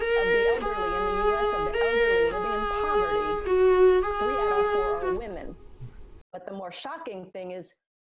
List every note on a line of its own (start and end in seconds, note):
0.00 0.57 A#4
0.61 1.73 G#4
1.73 2.30 A#4
2.30 3.45 G#4
3.46 4.02 F#4
4.02 5.02 G#4
5.02 5.16 F#4